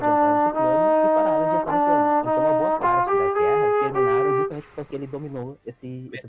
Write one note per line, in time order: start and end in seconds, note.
0.00 0.54 D4
0.54 1.66 D#4
1.70 2.24 D4
2.24 2.80 D#4
2.82 3.07 F4
3.07 3.35 G4
3.35 3.91 G#4
3.94 4.50 G4